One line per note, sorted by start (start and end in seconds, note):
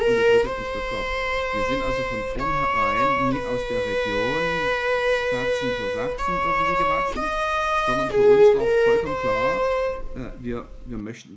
0.00 0.45 A#4
0.45 2.35 C5
2.39 3.32 C#5
3.32 6.17 B4
6.17 7.13 C#5
7.16 8.10 D#5
8.10 8.58 G#4
8.59 9.05 A#4
9.05 10.00 C5